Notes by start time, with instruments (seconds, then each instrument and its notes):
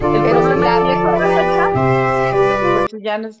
0.00 tuba D3, saxophone F4, viola A4, flute D5
0.25 tuba E3, saxophone G4
0.54 tuba F3
0.61 saxophone A4
1.15 saxophone G4, viola B4
1.74 tuba C3, viola C5, flute E5
2.31 tuba G3, viola B4, flute D5
2.59 saxophone F4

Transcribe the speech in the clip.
El problema es que esa fecha, exacto. pues ya